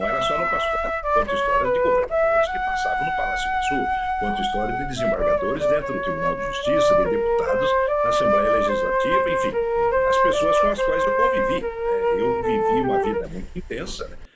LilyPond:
\new Staff \with { instrumentName = "flute" } { \time 4/4 \tempo 4 = 145 e''2~ e''8 d''8 cis''4 | b'4 e''4 fis''2~ | fis''1 | e''8 d''8 cis''8 d''8 cis''2 |
d''4 ais'4 c''4 d''4~ | d''4 c''2 ais'4 | c''4 d''4 c''2 | ais'2 a'4 g'8 a'16 ais'16 | }